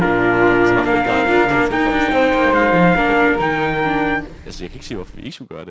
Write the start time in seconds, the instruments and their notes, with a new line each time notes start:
0.00 cello A#2, viola D4, flute F4, trumpet A#4
0.83 cello A#3, flute A#4, trumpet F5
1.07 cello C4, viola D#4
1.26 cello D4, viola F4
1.49 cello A#3, viola D4
1.71 cello D#4, viola D#4, trumpet G5
1.91 cello D4
2.11 cello C4, flute C5
2.33 cello A#3
2.52 cello G#3, trumpet F5
2.72 cello F3
2.95 cello A#3, viola D4, flute A#4
3.38 cello D#3, viola D#4, trumpet G5
3.84 viola D4